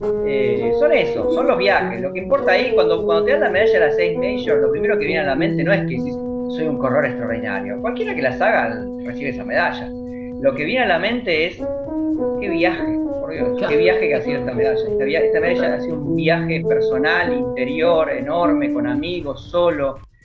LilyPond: \new Staff \with { instrumentName = "tuba" } { \time 4/4 \tempo 4 = 101 gis4 ais4 b4 fis4 | b8 a8 gis4 a4 b8 a8 | gis8 fis8 e4 b2~ | b1~ |
b2.~ b8 cis'8 | dis'8 b8 e'8 dis'8 cis'8 b8 a4 | b8 a8 gis8 a8 b4 e4 | a4 b4 cis'4 d'4 | }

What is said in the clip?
Eh, son eso, son los viajes. Lo que importa ahí, cuando, cuando te dan la medalla de las seis majors, lo primero que viene a la mente no es que soy un corredor extraordinario. Cualquiera que las haga recibe esa medalla. Lo que viene a la mente es, qué viaje, por Dios, Claro. qué viaje que ha sido esta medalla. Esta, medalla ha sido un viaje personal, interior, enorme, con amigos, solo,